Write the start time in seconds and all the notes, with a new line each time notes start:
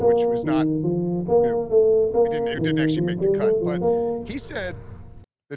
0.00 A#3
0.43 D#3
0.83 F3
1.28 A#3
1.69 A3
2.13 A#3
2.57 D#3
2.96 F3
3.19 G3
3.40 A3
3.60 F3
3.81 A#3